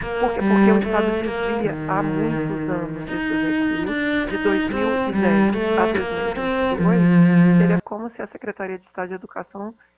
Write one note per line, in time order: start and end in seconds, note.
0.01 0.40 A#3
0.40 0.81 G3
0.84 1.24 A3
1.24 1.64 A#3
1.64 3.07 D#3
3.07 3.87 D#4
3.87 4.28 D4
4.30 4.71 D#4
4.71 5.12 C4
5.13 5.53 G3
5.53 5.94 A3
5.98 6.36 A#3
6.36 6.77 C4
6.78 7.80 F3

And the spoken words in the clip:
Por quê? Porque o Estado desvia há muitos anos esses recursos. De 2010 a 2022, seria como se a Secretaria de Estado de Educação